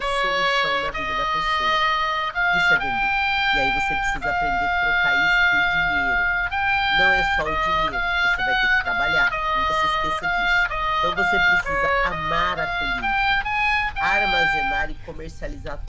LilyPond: \new Staff \with { instrumentName = "oboe" } { \time 4/4 \tempo 4 = 129 cis''2 dis''2~ | dis''4 f''4 g''2~ | g''4 f''2.~ | f''2 g''2 |
dis''4 f''4 fis''4 f''4 | dis''2 f''4 dis''4 | f''4 cis''4 dis''4 f''4 | g''4 gis''4 g''2 | }